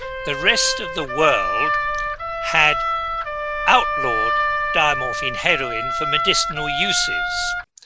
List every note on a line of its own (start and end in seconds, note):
0.00 1.07 C5
1.07 2.16 D5
2.18 3.24 E5
3.24 5.42 D5
5.46 6.54 E5
6.54 7.63 F5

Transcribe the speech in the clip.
the rest of the world had outlawed diamorphine heroin for medicinal uses.